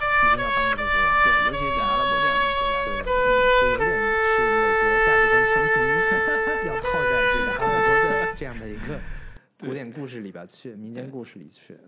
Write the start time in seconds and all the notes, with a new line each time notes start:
0.00 D5
0.37 C#5
0.77 D5
1.52 C#5
3.06 B4
3.78 A4
6.83 B4
7.60 A4